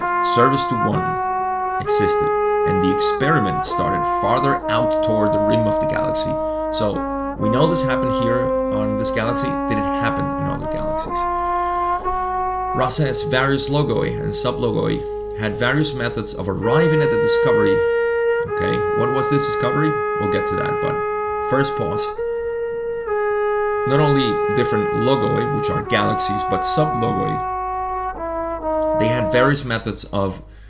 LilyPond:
\new Staff \with { instrumentName = "trombone" } { \time 4/4 \tempo 4 = 65 f'4 fis'4 gis'4. fis'8 | f'4 dis'2~ dis'8 cis'8 | c'2 cis'4. dis'8 | f'4 fis'4 gis'2~ |
gis'2 ais'2 | gis'1 | ais'4 gis'2. | fis'2~ fis'8 e'8 dis'4 | }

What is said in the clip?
service to one existed, and the experiment started farther out toward the rim of the galaxy. So we know this happened here on this galaxy. Did it happen in other galaxies? Ra says various logoi and sublogoi had various methods of arriving at the discovery. Okay, what was this discovery? We'll get to that, but first pause. Not only different logoi, which are galaxies, but sublogoi, they had various methods of